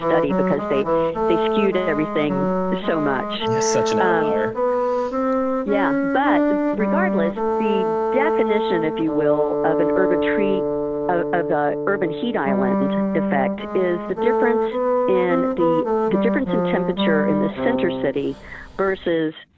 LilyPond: \new Staff \with { instrumentName = "bassoon" } { \time 4/4 \tempo 4 = 106 e8 fis8 gis8 e8 a4 gis4 | fis4 gis4 a2 | b4 c'4 cis'4 d'4 | g4 a2. |
d1~ | d2 g2 | gis4 a4 b4 c'8 b8 | a8 g8 f4 g4 c4 | }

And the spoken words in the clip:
study because they they skewed everything so much. Yeah, such an outlier. Um, yeah, but regardless, the definition, if you will, of an urban tree of, of the urban heat island effect is the difference in the the difference in temperature in the center city versus